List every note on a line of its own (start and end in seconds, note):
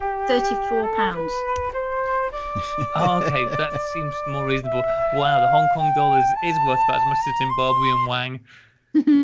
0.00 0.82 G4
0.82 1.11 A4
1.14 1.72 B4
1.73 2.31 C5
2.31 4.62 D5
4.63 5.19 E5
5.19 5.77 F5
5.78 6.35 G5
6.35 7.21 A5
7.21 7.49 A#5
7.49 8.06 C6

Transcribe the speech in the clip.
34 pounds. oh, okay, that seems more reasonable. Wow, the Hong Kong dollars is worth about as much as Zimbabwean wang.